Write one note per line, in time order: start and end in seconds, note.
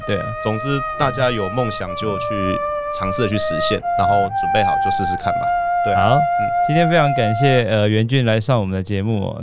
0.00 1.83 D#5
1.85 3.30 D5
3.30 3.77 D#5
3.81 4.28 F5
4.28 5.19 G5
5.19 7.62 F5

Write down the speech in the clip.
对啊，总之大家有梦想就去尝试的去实现，然后准备好就试试看吧。对，好，嗯，今天非常感谢呃袁俊来上我们的节目哦。